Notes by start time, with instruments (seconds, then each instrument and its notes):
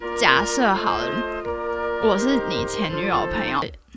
0.00 bassoon A#3, clarinet F4, oboe A#4, flute D5
0.70 bassoon A3, oboe C5, flute D#5
1.43 bassoon A#3, oboe A#4, flute D5
2.14 bassoon D#3, clarinet G4, flute C5
2.88 bassoon F3, clarinet F4, oboe A4
3.28 clarinet D#4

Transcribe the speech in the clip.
假设好了，我是你前女友朋友，